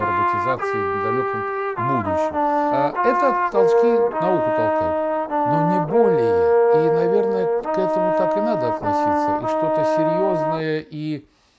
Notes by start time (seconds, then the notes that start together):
0.00 F4
0.59 G4
1.76 F4
2.04 D#4
2.32 D4
2.95 F4
3.52 A#3
4.11 D#4
5.29 D4
5.89 A#3
7.63 D#4
8.83 D4
9.41 D#4